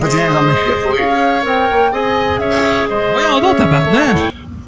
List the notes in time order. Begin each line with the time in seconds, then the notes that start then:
0.00 G#3 G#4 C5 D#5
0.96 C#4 C#5 F5
1.42 C4 A#4 G5
1.70 A#3
1.91 C4 G#4 D#5 G#5
2.38 C#4 C#5 E5
2.88 G#3 C5 D#5
3.34 C#4 C#5 E5
3.83 A3 A4
4.07 E4 F#5
4.19 G5